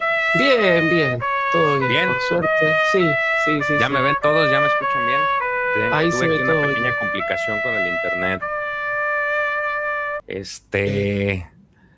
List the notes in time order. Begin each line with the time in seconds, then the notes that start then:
0.00 E5
0.58 D#5
1.20 C#5
1.80 B4
2.41 D#5
2.99 E5
3.59 D5
3.91 C#5
4.22 D5
4.81 C#5
5.40 B4
6.01 D5
7.18 E5
8.41 D5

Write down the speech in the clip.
Bien, bien. Todo bien, Bien. por suerte. Sí, sí, sí. ¿Ya sí. me ven todos? ¿Ya me escuchan bien? Ten- Ahí tuve se ve aquí una pequeña bien. complicación con el internet. Este.